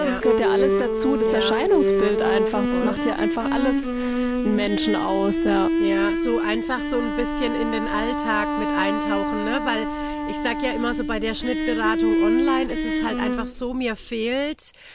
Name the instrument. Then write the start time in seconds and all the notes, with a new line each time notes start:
viola
0.03 B3
0.21 A3
0.41 G3
0.84 A3
1.68 G3
2.12 A3
2.52 B3
2.96 D4
3.17 E4
3.41 C#4
3.83 B3
4.66 D#4
5.07 E4
6.75 D4
11.41 D#4
11.82 E4
12.70 D#4
13.09 B3